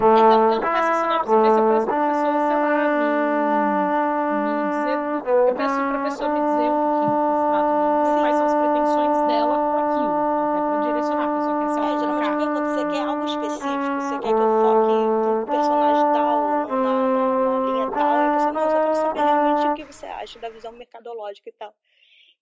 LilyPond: \new Staff \with { instrumentName = "trombone" } { \time 4/4 \tempo 4 = 97 a4 e'4 a4 d'4~ | d'1~ | d'8 b8 cis'4 d'2~ | d'1~ |
d'1~ | d'2 cis'4 a4~ | a4 d'2 c'4~ | c'4 d'4 dis'4 d'4 | }